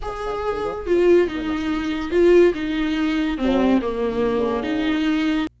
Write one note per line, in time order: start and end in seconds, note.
0.02 0.86 G#4
0.86 1.27 F4
1.27 2.10 D#4
2.10 2.53 F4
2.54 3.37 D#4
3.37 3.80 C4
3.81 4.63 A#3
4.63 5.47 D#4